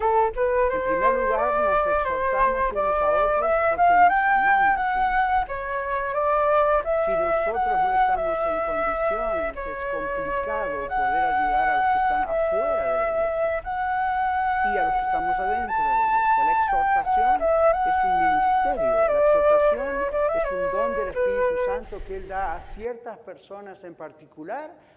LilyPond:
\new Staff \with { instrumentName = "flute" } { \time 4/4 \tempo 4 = 88 a'8 b'8 c''4 d''4 c''4 | d''4 e''8 f''8 g''4 fis''4 | cis''4 d''4 e''4 fis''4 | e''2 cis''2 |
fis''2 e''2 | fis''2. a''4~ | a''8 g''8 fis''8 e''8 fis''4. e''8 | d''4 cis''8 d''16 e''16 cis''4 b'4 | }